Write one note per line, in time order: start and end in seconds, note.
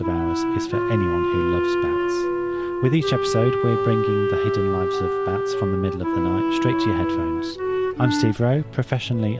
0.00 0.69 E4
0.69 2.97 F4
2.99 6.01 G4
6.01 7.53 E4
7.55 7.93 F#4
7.95 8.33 D4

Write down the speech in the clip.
of ours is for anyone who loves bats. With each episode, we're bringing the hidden lives of bats from the middle of the night straight to your headphones. I'm Steve Rowe. Professionally,